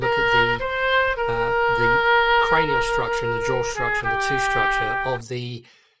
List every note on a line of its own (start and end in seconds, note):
0.01 0.59 A#4
0.59 1.16 C5
1.16 3.75 A#4
3.75 4.03 G#4
4.03 5.18 G4